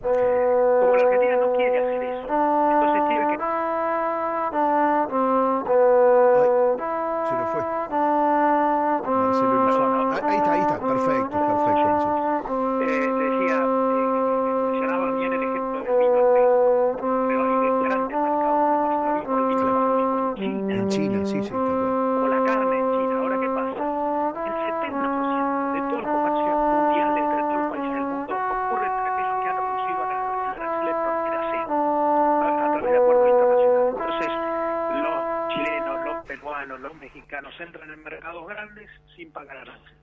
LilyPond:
\new Staff \with { instrumentName = "trombone" } { \time 4/4 \tempo 4 = 53 b2 d'4 e'4 | d'8 c'8 b4 e'4 d'4 | c'4 d'8 c'8 d'4 c'4~ | c'2 b4 c'4 |
d'4 c'4 g4 c'4~ | c'4 d'8 e'8 cis'4 d'4~ | d'8 cis'8 fis'2 e'4 | d'4 b4 e'2 | }